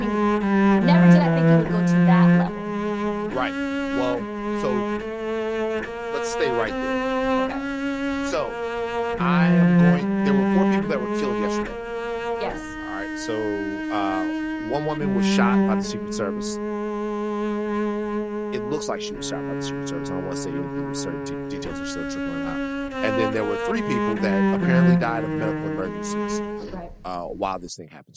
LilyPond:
\new Staff \with { instrumentName = "cello" } { \time 4/4 \tempo 4 = 72 gis8 g8 f8 e8 f4 gis4 | cis'4 gis4 a4 ais4 | c'4 cis'4 ais4 f4 | g4 gis4 ais4 dis'4~ |
dis'2 g4 gis4~ | gis2. cis4~ | cis2 cis'4. c'8 | ais8 gis8 g8 f8 dis4 gis4 | }